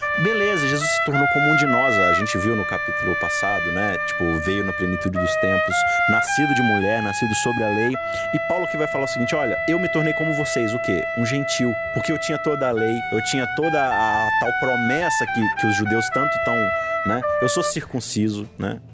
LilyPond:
\new Staff \with { instrumentName = "trumpet" } { \time 4/4 \tempo 4 = 108 d''4. e''8 f''4 e''4 | d''1~ | d''4~ d''16 dis''4 f''4 g''8.~ | g''16 gis''2 e''4.~ e''16~ |
e''1~ | e''2. fis''4~ | fis''8 g''8 a''4 fis''4 a''8 g''16 a''16 | g''8 fis''8 e''2 d''4 | }